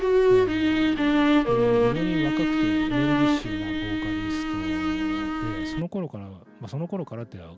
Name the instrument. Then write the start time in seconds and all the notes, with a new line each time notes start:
viola
0.00 F#4
0.47 D#4
0.97 D4
1.45 A#3
1.95 D#4
2.90 D4
3.44 D#4